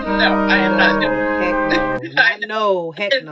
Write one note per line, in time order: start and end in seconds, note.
0.00 1.03 G3
0.00 1.98 D#4
0.00 1.02 A#4
0.00 0.49 D#5
0.53 1.00 C#5
1.00 1.99 G#3
1.00 1.50 G#4
1.00 1.98 C5
1.50 1.99 G4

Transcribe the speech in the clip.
no, I am no, not doing heck no, I not no, heck and no.